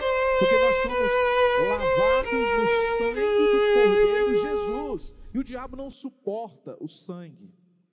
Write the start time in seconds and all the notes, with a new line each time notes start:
0.00 C5
0.88 B4
1.78 C5
2.24 A#4
3.14 G#4